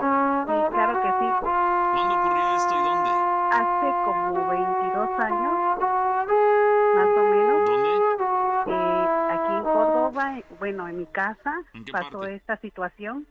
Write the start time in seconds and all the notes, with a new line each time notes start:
0.00 C#4
0.46 D#4
0.71 F4
0.93 F#4
1.44 F4
4.34 F#4
5.28 F4
5.79 F#4
6.27 G#4
8.18 F#4
8.68 E4
9.64 D#4